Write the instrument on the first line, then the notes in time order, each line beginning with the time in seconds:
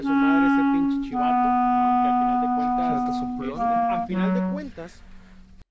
clarinet
0.00 C#4
1.09 B3
3.54 A#3
4.07 F#3